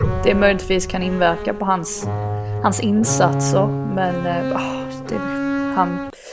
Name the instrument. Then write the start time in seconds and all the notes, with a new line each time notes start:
double bass
0.01 F#3
1.01 G#3
2.02 G#2
3.04 C#3
4.05 C4
5.11 C#4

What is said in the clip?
det möjligtvis kan inverka på hans, hans insatser. Men oh, det, han,